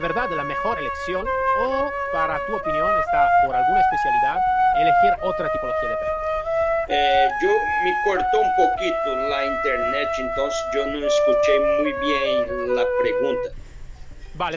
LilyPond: \new Staff \with { instrumentName = "flute" } { \time 4/4 \tempo 4 = 142 cis''2. c''4 | cis''2~ cis''16 dis''4 f''8.~ | f''16 fis''4 gis''4 fis''4 f''8.~ | f''16 dis''2. e''8.~ |
e''16 fis''4 gis''2 fis''8.~ | fis''8. e''2.~ e''16~ | e''2 d''2 | cis''4 d''8 cis''8 b'2 | }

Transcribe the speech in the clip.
verdad la mejor elección o para tu opinión está por alguna especialidad elegir otra tipología de perro? Eh, yo me cortó un poquito la internet, entonces yo no escuché muy bien la pregunta. Vale,